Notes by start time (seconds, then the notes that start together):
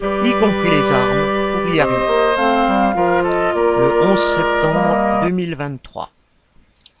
0.00 G3 G4 B4 D5
1.76 C4 C5 D#5
2.07 A#3
2.35 A3 C4 F5
2.67 G3
2.93 F3 F4 A#4
3.23 A4 D#5
3.53 A#3 A#4 D5
4.11 G#3
4.70 G3 A#3 D#5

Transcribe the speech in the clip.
y compris les armes, pour y arriver. Le 11 septembre 2023.